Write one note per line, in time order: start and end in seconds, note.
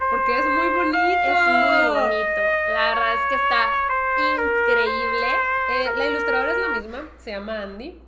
0.00 0.92 C5
0.92 1.90 F5
1.94 2.92 D#5
2.92 3.89 C#5
3.89 4.37 C5
4.37 4.86 A#4
4.86 5.84 C5
5.86 6.84 A#4